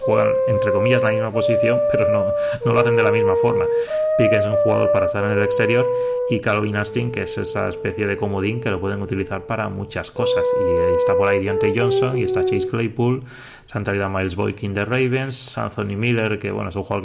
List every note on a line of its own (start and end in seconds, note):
0.00 1.29 C5
1.32 2.61 D5
2.61 3.87 A#4
3.87 4.51 D#5
4.51 5.15 D5
5.17 6.45 B4
6.45 10.16 A4
10.16 11.45 B4
11.45 11.77 A4
11.77 12.09 G4
12.09 12.73 F#4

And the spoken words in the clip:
Juegan, entre comillas, la misma posición, pero no, no lo hacen de la misma forma. Pickens es un jugador para estar en el exterior y Calvin Astin, que es esa especie de comodín que lo pueden utilizar para muchas cosas. Y está por ahí Deontay Johnson y está Chase Claypool, se han traído a Miles Boykin de Ravens, Anthony Miller, que bueno, es un jugador